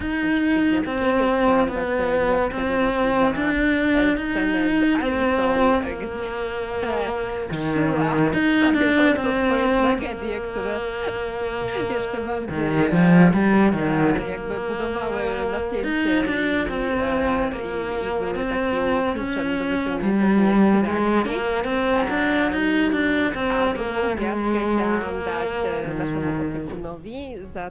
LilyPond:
\new Staff \with { instrumentName = "cello" } { \time 4/4 \tempo 4 = 72 dis'4 c'4 b4 c'4 | d'4 dis'4 c'4 ais4~ | ais4 dis4 dis'8 d'8 c'4 | ais2. dis8 f8 |
g8 dis8 ais2 dis'8 d'8 | c'4 ais4 c'4 cis'4 | g4 gis8 ais8 c'8 d'8 dis'8 d'8 | c'8 ais8 gis4 ais4 dis4 | }